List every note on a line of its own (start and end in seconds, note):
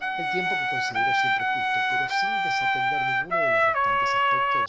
0.00 0.93 F#5
0.94 1.39 G5
1.39 2.09 F#5
2.09 3.26 G5
3.30 3.74 E5
3.74 4.66 C#5